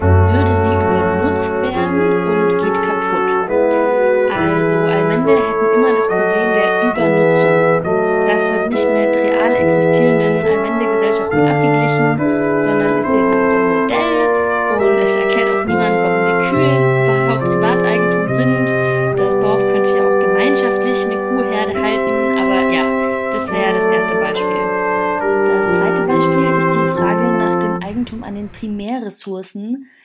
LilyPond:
<<
  \new Staff \with { instrumentName = "trumpet" } { \time 4/4 \tempo 4 = 69 fis'2 gis'4 a'4 | b'2 cis''4 dis''4 | e''4 dis''4 e''2~ | e''4 f''4 b'4 c''4 |
d''4 e''4 f''4 e''4 | d''4 dis''4 d''2~ | d''4 e''2 d''4 | c''4 ais'4 c''4 a'4 | }
  \new Staff \with { instrumentName = "horn" } { \time 4/4 cis'2 gis'4. fis'8 | e'8 fis'8 gis'4 a'2 | gis'4 fis'4 e'4 gis'4 | a'2 gis'4 a'4 |
ais'2 a'4 g'4 | gis'4 g'2.~ | g'2. a'4~ | a'4 g'2 f'4 | }
  \new Staff \with { instrumentName = "trombone" } { \time 4/4 a2 cis'2 | b4 e'2 fis'4 | b4 a4 b2 | cis'4 d'4 e'2 |
f'4 g'4 c'2~ | c'2 b2~ | b4 c'2 a4 | d'2 c'2 | }
  \new Staff \with { instrumentName = "tuba" } { \time 4/4 fis,4 fis4 f4 fis4 | gis4 e4 a4 fis4 | e4 fis4 gis4 e4 | a4 d4 d'4 c'4 |
ais4 g4 f4 c4 | f4 c4 g2~ | g4 c'2 fis4~ | fis4 g8 f8 e4 f4 | }
>>